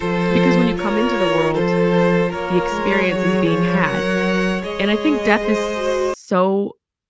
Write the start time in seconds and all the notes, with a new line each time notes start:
0.00 F3 F4 A4 C5
0.75 A#3 A#4 C#5
1.53 F3 A4 C5
2.29 A#3 A#4 C#5
2.70 G#3
3.04 F#3 C#5
3.11 G#4
3.47 F3
3.84 F#3 A#4 F#5
4.62 G#3 G#4 D#5
5.42 C5
5.76 F#4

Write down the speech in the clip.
Because when you come into the world, the experience is being had. And I think death is so